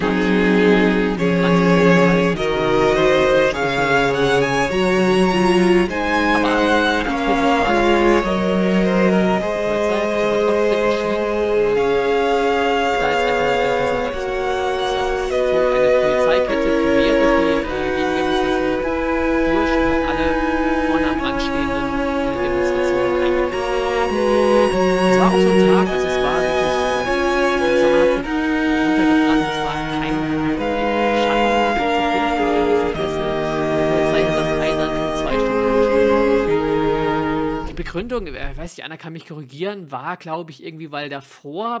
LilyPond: <<
  \new Staff \with { instrumentName = "violin" } { \time 4/4 \tempo 4 = 51 gis'4 cis''4 dis''4 f''8 fis''16 gis''16 | ais''4 gis''8 fis''8 f''4 dis''4~ | dis''2 f''2 | fis''4 dis''4 cis''4 fis''4 |
gis''1 | ais''2 gis''2 | fis''2 f''2 | dis''2 c''4 ais'4 | }
  \new Staff \with { instrumentName = "violin" } { \time 4/4 dis'4 gis'4 ais'8 c''8 cis''4~ | cis''4 c''4 cis''4. c''16 ais'16 | c''2 cis''2~ | cis''4 b'4 ais'4 b'4~ |
b'2 cis''2~ | cis''8 b'8 cis''8 ais'8 dis''4 cis''8 b'8 | ais'2 b'4 ais'8 gis'8 | g'2 gis'2 | }
  \new Staff \with { instrumentName = "viola" } { \time 4/4 c'4 cis'4 fis'4 gis'4 | fis'8 f'8 dis'4 cis'8 f'8 ais'4 | gis'1 | fis'2 e'4 fis'4 |
e'2. f'4 | fis'2. f'4 | dis'2. d'4 | ais2 c'8 cis'8 dis'4 | }
  \new Staff \with { instrumentName = "cello" } { \time 4/4 fis4 f4 dis4 cis4 | fis4 gis4 ais8 gis8 fis4 | gis2 cis'4 b4 | ais4 b4 cis'4 dis'4 |
e'4 dis'4 cis'4 b4 | ais8 gis8 fis4 b4 cis'4 | dis'4 dis4 gis4 ais4 | dis2 gis4 dis4 | }
>>